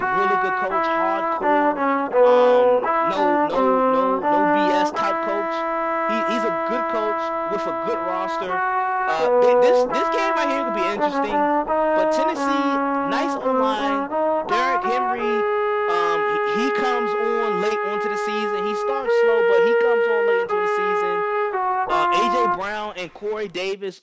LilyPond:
\new Staff \with { instrumentName = "trombone" } { \time 4/4 \tempo 4 = 85 fis'4 e'4 d'8 cis'8 b4 | e'8 d'8 c'4 d'4 e'4~ | e'1 | fis'4 b4 e'4. d'16 cis'16 |
d'8 dis'4 cis'4. c'8 cis'8 | dis'8 f'8 fis'8 gis'2~ gis'8~ | gis'2. ais'4~ | ais'4 gis'4. fis'8 f'4 | }